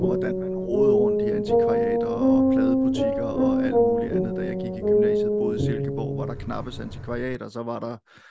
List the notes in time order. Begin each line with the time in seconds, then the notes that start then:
0.00 F#3
0.71 G#3
1.48 A#3
2.19 C4
2.97 C#4
3.36 C4
3.72 A#3
4.11 F#3
4.81 G#3
5.58 C#3